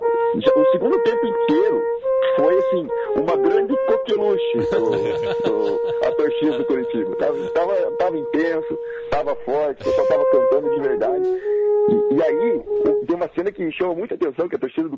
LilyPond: \new Staff \with { instrumentName = "horn" } { \time 4/4 \tempo 4 = 147 ais'4 c''4 ais'2~ | ais'4 c''2 ais'8 gis'8 | g'4 c''4 ais'2~ | ais'1~ |
ais'1~ | ais'1 | c''2 ais'8 gis'8 fis'4 | gis'2 ais'4 gis'4 | }